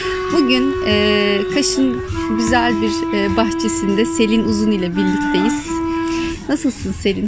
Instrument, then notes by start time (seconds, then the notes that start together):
clarinet
0.00 F#4
2.11 E4
4.92 D4
5.63 E4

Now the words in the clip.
Bugün e, Kaş'ın güzel bir e, bahçesinde Selin Uzun ile birlikteyiz. Nasılsın Selin?